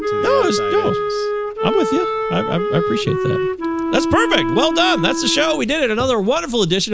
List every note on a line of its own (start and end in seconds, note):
0.00 1.53 G#4
1.56 2.55 A4
2.55 3.04 G#4
3.04 3.55 F#4
3.58 5.62 E4